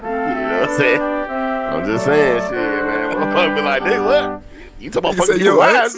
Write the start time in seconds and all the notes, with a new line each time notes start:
0.00 A3 A4 F5
0.07 C4
0.34 E5
0.64 B3 D4 D5
0.99 G4
1.27 C4 E5
1.87 F#3 A3 A4 D5
2.51 D3 D4 F#4 C5
3.15 G3 G4 B4
3.76 G2 B3 D4 G4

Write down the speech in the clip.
you know what I'm saying? I'm just saying, shit, man. Motherfucker be like, nigga, what? You talking about fucking your wives?